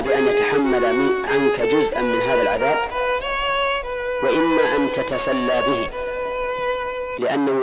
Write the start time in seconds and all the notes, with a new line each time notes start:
0.04 G#4
0.64 F#4
1.26 G#4
1.60 A4
1.93 B4
2.56 A#4
2.90 B4
3.20 C#5
3.83 B4
5.11 C#5
5.91 B4